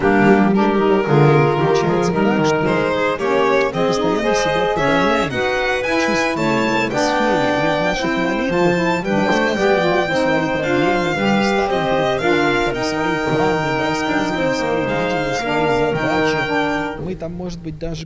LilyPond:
<<
  \new Staff \with { instrumentName = "violin" } { \time 4/4 \tempo 4 = 113 g'4 ais'2.~ | ais'4 c''4 cis''4 dis''4~ | dis''4 e''4 fis''4 gis''4 | a''4 g''2. |
a''4 g''2. | f''2 dis''4 f''4 | g''1 | f''2 g''2 | }
  \new Staff \with { instrumentName = "clarinet" } { \time 4/4 d'4 g'4 gis'4 g'8 gis'8 | ais'4. gis'8 g'4 gis'4 | c''4 cis''4 b'2 | cis''4 d''2 c''4~ |
c''4 b'8 c''8 d''4 c''4~ | c''4 b'4 c''4 ais'4~ | ais'2. c''4~ | c''4 ais'2. | }
  \new Staff \with { instrumentName = "saxophone" } { \time 4/4 ais4 d'8 dis'8 f'2 | dis'2 cis'4 c'8 dis'8 | gis'2 fis'4 e'4~ | e'4 d'2 e'4 |
f'8 e'8 d'4 g'8 f'8 dis'4 | f'4 g'2 f'4 | dis'1~ | dis'4 d'4 dis'4 d'4 | }
  \new Staff \with { instrumentName = "double bass" } { \time 4/4 g2 d4 dis8 f8 | g8 dis8 gis4 ais4 c'4 | gis4 cis'4 dis'4 e'4 | a4 b2 c'4 |
f4 g8 a8 b4 c'4 | d'4 g4 c'4 d'4 | dis'4 dis4 dis'8 d'8 c'8 ais8 | gis4 ais4 dis2 | }
>>